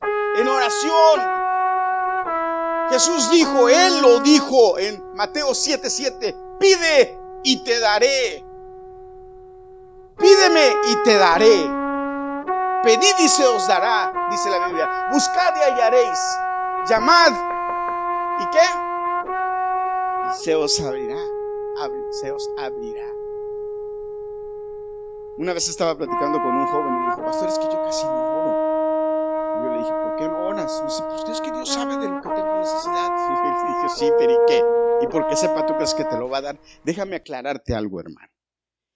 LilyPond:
\new Staff \with { instrumentName = "trombone" } { \time 4/4 \tempo 4 = 53 gis'4 fis'4 e'4 cis'4 | fis'1~ | fis'4 gis'4 cis'4 fis'4~ | fis'8 f'8 fis'2 f'4~ |
f'4 fis'4 gis'2~ | gis'2. f'4 | dis'1 | cis'8 dis'8 f'4 ais4 dis'4 | }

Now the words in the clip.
en oración. Jesús dijo, Él lo dijo en Mateo 7:7, pide y te daré. Pídeme y te daré. Pedid y se os dará, dice la Biblia. Buscad y hallaréis. Llamad. ¿Y qué? Y se os abrirá. se os abrirá. Una vez estaba platicando con un joven y me dijo, pastor, es que yo casi no oro. Y yo le dije, ¿por qué no oras? Me dice, pues es que Dios sabe de lo que tengo necesidad. Y él dijo, sí, pero ¿y qué? ¿Y por qué sepa tú crees que te lo va a dar? Déjame aclararte algo, hermano.